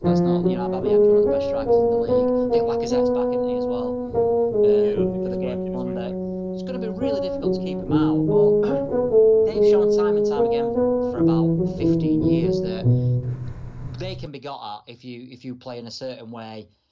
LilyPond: \new Staff \with { instrumentName = "tuba" } { \time 4/4 \tempo 4 = 145 f4 fis4 gis4 cis'4 | ais4 b4 ais4 b4~ | b2 ais4 gis4 | fis1~ |
fis4 cis'4 fis4 dis4 | gis4 cis'8 b8 a4 gis4~ | gis4 ais4 b4 e4 | fis8 e8 dis8 e8 fis4 b,4 | }